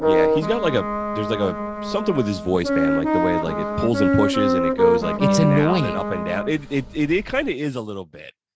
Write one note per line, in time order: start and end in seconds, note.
0.00 0.40 D#3
0.40 2.58 G#3
2.63 3.03 C#4
3.03 3.46 D#4
3.46 3.89 G#3
3.92 4.32 C#4
4.32 4.75 C4
4.77 4.99 A#3
5.01 5.18 G#3
5.18 5.61 G3
5.64 6.51 G#3